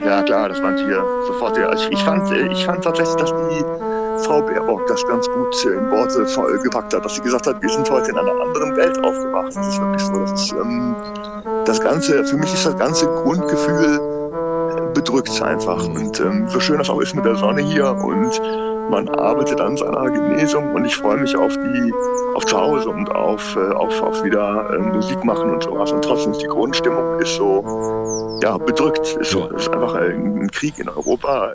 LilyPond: \new Staff \with { instrumentName = "bassoon" } { \time 4/4 \tempo 4 = 63 d'8 cis'8 b8 a8 g8 fis8 e4 | a4 b4 c'4 gis4 | a8 b8 c'4 g4 gis4 | a8 cis'8 fis8 e8 d4 e4 |
a,4 fis4 g4 a4 | d4 d'4 cis'4 b8 a8 | gis4 a8 gis8 fis8 e8 d4 | e4 a,4 dis4 e4 | }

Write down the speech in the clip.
Ja, klar, das fand hier sofort. Ich, ich, fand, äh, ich fand tatsächlich, dass die Frau Baerbock das ganz gut in Worte gepackt hat, dass sie gesagt hat, wir sind heute in einer anderen Welt aufgewacht. Das ist wirklich so. Das ist ähm, das Ganze, für mich ist das ganze Grundgefühl äh, bedrückt einfach. Mhm. Und ähm, so schön das auch ist mit der Sonne hier und man arbeitet an seiner Genesung und ich freue mich auf die auf zu Hause und auf äh, auf, auf wieder äh, Musik machen und sowas. Und trotzdem ist die Grundstimmung ist so ja bedrückt. Ist so ja. das ist einfach ein Krieg in Europa.